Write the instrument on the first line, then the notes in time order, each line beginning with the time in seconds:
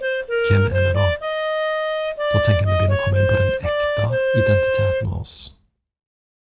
clarinet
0.00 C5
0.27 A#4
0.71 C5
0.94 D5
1.20 D#5
2.17 D5
2.64 D#5
2.88 C#5
3.12 C5
3.63 D5
4.09 C5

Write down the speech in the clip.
hvem er vi da? Da tenker jeg vi begynner å komme inn på den ekte identiteten vår.